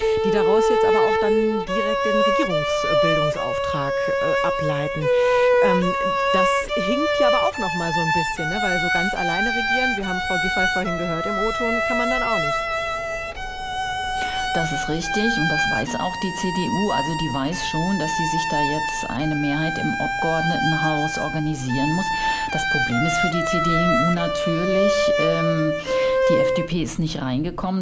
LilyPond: \new Staff \with { instrumentName = "violin" } { \time 4/4 \tempo 4 = 72 a'2 cis''4 d''4 | cis''2 b'4 cis''4 | d''4 a''4 fis''4 g''4 | fis''4 e''2. |
fis''2 g''4 ais''4~ | ais''4 a''2 g''4~ | g''2 a''4 g''8 f''8 | e''4 d''2 c''4 | }